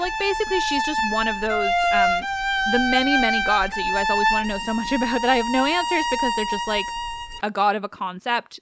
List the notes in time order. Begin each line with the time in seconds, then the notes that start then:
0.00 A5
1.49 F5
2.22 G5
3.71 A5
4.43 A#5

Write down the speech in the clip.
Like basically, she's just one of those um, the many many gods that you guys always want to know so much about that I have no answers because they're just like a god of a concept.